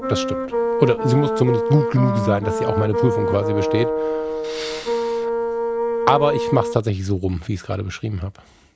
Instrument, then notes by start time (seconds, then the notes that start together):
bassoon
0.00 C4
0.50 A#3
0.96 A3
1.44 A#3
1.94 G3
2.40 A3
2.91 A#3
3.38 D#3
4.84 A#3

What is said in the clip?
Das stimmt. Oder sie muss zumindest gut genug sein, dass sie auch meine Prüfung quasi besteht. Aber ich mache es tatsächlich so rum, wie ich es gerade beschrieben habe.